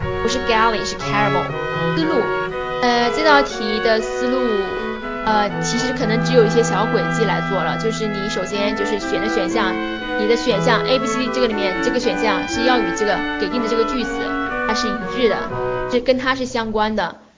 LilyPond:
<<
  \new Staff \with { instrumentName = "oboe" } { \time 4/4 \tempo 4 = 120 cis''2 e''4 dis''4 | cis''4 dis''4 e''4 fis''4 | dis''2 e''4 fis''4 | e''1~ |
e''2. fis''4~ | fis''4 e''2 fis''4 | g''2 fis''4 e''4 | fis''8 e''8 d''4 cis''4 b'4 | }
  \new Staff \with { instrumentName = "oboe" } { \time 4/4 ais'2 cis''4 b'4 | ais'4 b'2 cis''4 | b'2. a'4 | g'1 |
gis'4 a'4 g'4 c''4 | b'2 cis''8 b'8 a'4 | b'4 a'2 b'4 | fis'2~ fis'8 e'8 dis'4 | }
  \new Staff \with { instrumentName = "viola" } { \time 4/4 fis'2 gis'4 fis'4~ | fis'2 gis'4 fis'4~ | fis'2 b2~ | b1~ |
b4 c'8 d'8 e'2 | dis'4 gis'4 a'8 g'8 fis'8 e'8 | d'4 e'4 d'2 | cis'4 b4 ais4 fis4 | }
  \new Staff \with { instrumentName = "double bass" } { \time 4/4 fis2 cis4 dis8 e8 | fis4 b4 ais8 gis8 ais4 | b4. a8 gis8 fis8 e8 dis8 | e1~ |
e4 a8 b8 c'8 b8 a4 | b4 e4 a4 d'8 cis'8 | b4 cis'4 d'4 gis4 | ais4 b4 fis4 b,4 | }
>>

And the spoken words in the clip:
不是 galley 是 caravel。思路，呃，这道题的思路，呃，其实可能只有一些小轨迹来做了，就是你首先就是选的选项，你的选项 A、B、C、D 这个里面这个选项是要与这个给定的这个句子 它是一致的，这跟它是相关的，